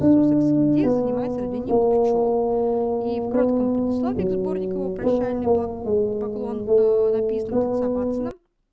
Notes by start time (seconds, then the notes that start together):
0.00 D4
0.83 B3
1.69 A#3
3.31 B3
4.17 F#3
5.02 B3
5.44 A#3
5.84 G#3
6.67 A3
7.51 B3